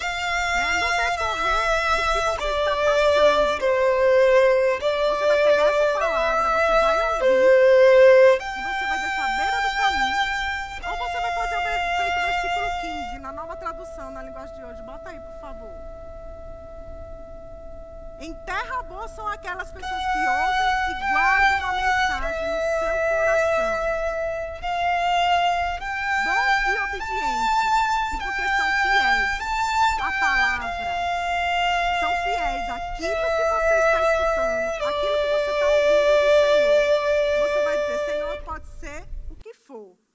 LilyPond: \new Staff \with { instrumentName = "violin" } { \time 4/4 \tempo 4 = 50 f''4 e''4 d''4 c''4 | d''4 e''4 c''4 g''4~ | g''4 f''2 e''4~ | e''1~ |
e''8 fis''4 g''8 fis''8 e''4.~ | e''8 f''4 g''4 a''4 g''8~ | g''8 a''8 g''8 f''2 e''8~ | e''4 d''2. | }